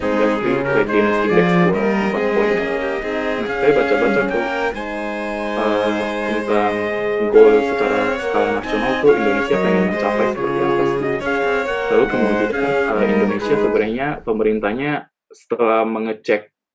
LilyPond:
<<
  \new Staff \with { instrumentName = "trumpet" } { \time 4/4 \tempo 4 = 139 gis'4. ais'8 c''4 d''4 | dis''1 | f''2 g''4 gis''4~ | gis''2. dis''4~ |
dis''4 f''2 fis''4 | gis''4 f''4 dis''2 | cis''4. dis''8 f''4 fis''4~ | fis''4 f''4 dis''8. cis''16 b'4 | }
  \new Staff \with { instrumentName = "violin" } { \time 4/4 dis'4 f'8 g'8 gis'2 | ais'4 gis'4. g'8 gis'4~ | gis'2 ais'4 c''4~ | c''1~ |
c''4 cis''2. | dis''4 cis''2 c''4 | gis'2 cis''2 | c''4 gis'4 ais'4 gis'4 | }
  \new Staff \with { instrumentName = "horn" } { \time 4/4 c'4 cis'4 dis'4 f'4 | ais4 c'8 ais16 c'16 cis'4 dis'4 | cis'2. dis'4~ | dis'2. gis'4~ |
gis'2. ais'4 | dis'4 f'8 gis'8 ais'4 gis'8 fis'8 | f'4. fis'8 gis'4 ais'4 | dis'4 cis'4 ais4 dis'4 | }
  \new Staff \with { instrumentName = "cello" } { \time 4/4 gis4 cis4 gis4 f4 | g4 gis4 ais4 c'4 | cis'2 ais4 gis4~ | gis1~ |
gis4 cis'4 c'4 ais4 | c'4 cis'4 fis4 gis4 | cis2 cis'8 c'8 ais4 | gis4 cis'4 g4 gis4 | }
>>